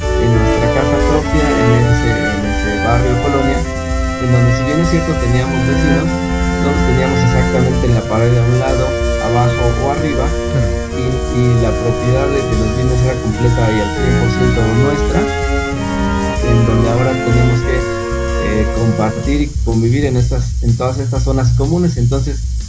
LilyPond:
<<
  \new Staff \with { instrumentName = "violin" } { \time 4/4 \tempo 4 = 99 d''2 e''4 fis''4 | g''4 f''4 e''2~ | e''4 g''4 f''2~ | f''8. d''2.~ d''16~ |
d''2 dis''2~ | dis''2 fis''2~ | fis''4 f''4 dis''2 | f''4 cis''2. | }
  \new Staff \with { instrumentName = "violin" } { \time 4/4 a'4. gis'8 a'2 | g'1~ | g'2 a'2~ | a'4 f'2.~ |
f'2 fis'2~ | fis'2 ais'4 gis'8 fis'8 | gis'2 ais'4 gis'8 fis'8 | f'1 | }
  \new Staff \with { instrumentName = "viola" } { \time 4/4 fis'8 e'8 d'4 cis'4 d'4~ | d'2 c'2~ | c'1~ | c'4 ais2.~ |
ais1~ | ais2 dis'2~ | dis'4 cis'2 c'4~ | c'4 ais2. | }
  \new Staff \with { instrumentName = "cello" } { \time 4/4 d'8 cis'8 b4 a4 d'4 | b2 c'2~ | c'4 e4 f2~ | f4 ais,2.~ |
ais,2 dis2~ | dis2. f8 fis8 | gis4 cis'4 g4 gis4 | a4 ais2. | }
>>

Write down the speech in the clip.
en nuestra casa propia, en ese, en ese barrio colonia, en donde si bien es cierto teníamos vecinos, no los teníamos exactamente en la pared de a un lado, abajo o arriba, Claro. y, y la propiedad de, de los bienes era completa y al 100% nuestra, en donde ahora tenemos que eh, compartir y convivir en estas en todas estas zonas comunes entonces